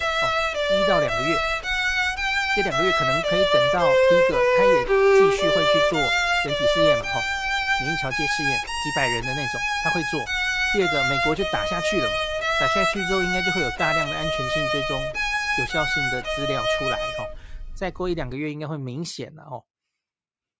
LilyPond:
\new Staff \with { instrumentName = "violin" } { \time 4/4 \tempo 4 = 111 e''4 d''4 e''4 fis''4 | g''4 e''4 d''4 c''4 | b'4 g'4 d''4 f''4 | d''4 g''2 gis''4 |
ais''4 gis''2 fis''4 | f''4 dis''2 e''4 | fis''4. e''8 dis''2 | gis''4 fis''4 dis''2 | }